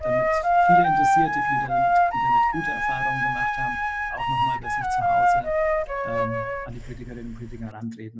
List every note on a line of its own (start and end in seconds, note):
0.00 0.42 D#5
0.42 0.83 F5
0.83 1.24 G5
1.24 1.66 G#5
1.68 2.10 F5
2.11 2.52 A#5
2.52 4.17 G#5
4.17 4.59 A#5
4.63 4.81 G#5
4.81 5.01 F#5
5.01 5.43 F5
5.43 5.85 D#5
5.87 6.71 C#5